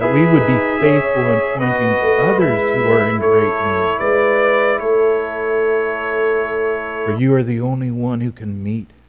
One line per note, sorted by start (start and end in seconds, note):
0.00 0.39 E4
0.00 1.61 G#4
0.00 0.80 B4
0.00 1.59 E5
0.39 0.79 D#4
0.81 1.61 C#4
0.81 1.59 C#5
1.59 2.01 B3
1.59 2.41 F#4
1.59 3.19 B4
1.59 2.39 D#5
2.01 2.41 A3
2.40 3.18 G#3
2.40 7.19 E4
2.40 3.20 E5
3.18 3.98 A3
3.18 3.99 A4
3.18 3.99 C#5
3.99 4.79 G#3
3.99 4.79 B4
3.99 4.79 D5
4.79 7.19 A3
4.79 7.19 A4
4.79 7.19 C#5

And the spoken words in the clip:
That we would be faithful in pointing others who are in great need. For you are the only one who can meet